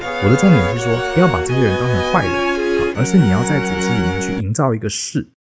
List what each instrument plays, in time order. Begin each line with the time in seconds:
0.00 cello B3, viola G#4, violin C#5 F5
0.75 cello A#3, viola F#4, violin F#5
1.48 cello B3, violin D#5 G#5
2.21 cello C#4, viola F4, violin C#5
2.56 violin G#4
2.94 cello F#3, viola C#4, violin A#4 F#5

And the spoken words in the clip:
我的重点是说，不要把这些人当成坏人，好，而是你要在组织里面去营造一个势。